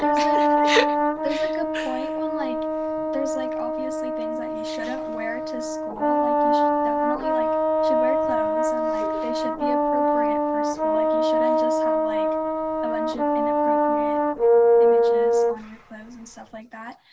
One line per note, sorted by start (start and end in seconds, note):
0.00 1.15 D4
1.15 5.95 D#4
5.98 7.18 D4
7.19 9.58 D#4
9.58 10.77 D4
10.77 13.16 D#4
13.16 14.36 D4
14.36 15.56 A#3